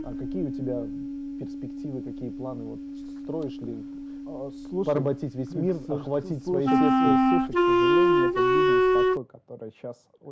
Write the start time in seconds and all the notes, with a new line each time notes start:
0.00 C#4
6.63 C4
7.53 F4
8.33 F#4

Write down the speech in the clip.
А какие у тебя перспективы, какие планы? Вот строишь ли а, слушай, поработить весь мир, к, охватить слушай, своей сеткой? К, слушай, к сожалению, этот бизнес такой, который сейчас,